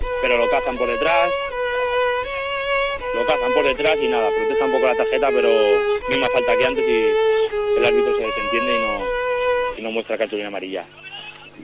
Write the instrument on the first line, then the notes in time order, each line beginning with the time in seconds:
violin
0.01 B4
0.75 C#5
1.50 B4
2.23 C#5
2.99 B4
3.76 A4
5.25 G#4
6.01 B4
6.74 A4
7.50 G#4
8.23 C#5
8.98 B4